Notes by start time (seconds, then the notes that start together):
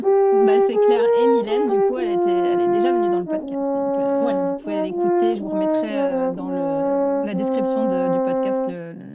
0.02 G4
0.72 G#4
0.96 A#4
1.47 G#4
1.68 G4
1.96 F4
3.26 D#4
3.40 C#4
4.63 D#4
4.88 F4
5.40 D#4
5.87 C#4
6.09 C4
6.37 C#4
7.30 C4